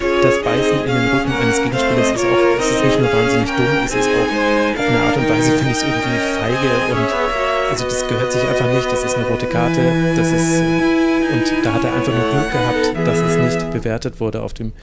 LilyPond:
<<
  \new Staff \with { instrumentName = "violin" } { \time 4/4 \tempo 4 = 139 cis''4 dis''4 f''4 fis''4 | f''8 dis''8 cis''4 dis''4 f''4 | g''4 gis''2 f''4 | g''2. gis''4 |
e''2 dis''2~ | dis''2 gis''2~ | gis''1 | fis''2 e''2 | }
  \new Staff \with { instrumentName = "violin" } { \time 4/4 gis'2. ais'4 | c''4 ais'4. gis'4. | ais'4 gis'4 c''4 ais'4~ | ais'4 dis''2. |
cis''2 b'2~ | b'1~ | b'2. cis''4~ | cis''4 b'8 a'8 gis'2 | }
  \new Staff \with { instrumentName = "viola" } { \time 4/4 f'4 dis'4 cis'2 | c'4 f'4 dis'4 cis'4~ | cis'4 dis'2 d'4 | dis'4 ais'2 gis'4~ |
gis'4 fis'2.~ | fis'2 e'2~ | e'1~ | e'4 dis'4 b2 | }
  \new Staff \with { instrumentName = "cello" } { \time 4/4 cis'4 c'4 cis'4 ais4 | a4 ais4 c'4 cis'4 | ais4 c'4 gis4 ais4 | dis4 dis'4 cis'4 c'4 |
cis'8 b8 ais4 b2~ | b2 e2~ | e4 e'4 dis'4 cis'8 b8 | a4 b4 e2 | }
>>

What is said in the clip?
das Beißen in den Rücken eines Gegenspielers ist auch, es ist nicht nur wahnsinnig dumm, es ist auch auf eine Art und Weise, finde ich es irgendwie feige und also das gehört sich einfach nicht. Das ist eine rote Karte, das ist, äh, und da hat er einfach nur Glück gehabt, dass es nicht bewertet wurde auf dem